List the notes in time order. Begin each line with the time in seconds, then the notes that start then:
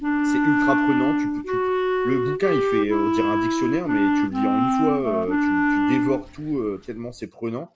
0.00 D4
1.44 F#4
2.38 G4
2.87 E4
3.83 D4
4.29 C4
5.01 A3
5.26 D4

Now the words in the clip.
C'est ultra prenant. Tu peux, le bouquin, il fait, on dirait un dictionnaire, mais tu le lis en une fois, euh, tu, tu, dévores tout euh, tellement c'est prenant.